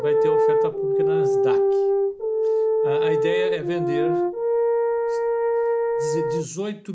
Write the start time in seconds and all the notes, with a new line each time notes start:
0.00 A4
0.72 G4
2.19 A4
3.61 F4
4.32 A#4